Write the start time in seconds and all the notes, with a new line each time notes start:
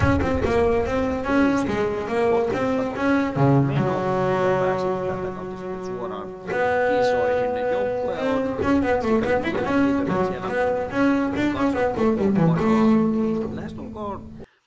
0.00 C#4
0.21 C4
0.45 A#3
0.85 C4
1.24 C#4
1.67 G#3
2.07 A#3
2.53 C4
2.96 C#4
3.35 C#3
3.76 F#3
6.51 B3
8.17 C4
8.62 C#4
8.82 B3
9.02 A3
9.24 B3
9.43 E4
9.56 B3
9.64 C#4
10.08 F#3
10.48 B3
10.90 C#4
11.36 D4
11.56 C#4
11.73 B3
11.96 A3
12.17 G3
12.36 E3
12.59 A3